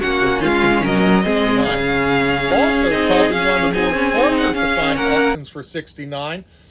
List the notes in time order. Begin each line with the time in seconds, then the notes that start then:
0.00 A#3 C#4 F#4 F#5
0.41 G#3 F4 F5
0.82 F#3 A#4 D#5
1.23 G#3 C4 G#4
1.64 C#3 C#4 F5
2.52 C#4
2.90 C4 D#4 D#5
3.31 C#4 F5
3.73 C4 D#4 G#5
3.93 C#4
4.15 D#4
4.37 F#5
4.52 C#4 F5
4.95 A#3 A#4 F#5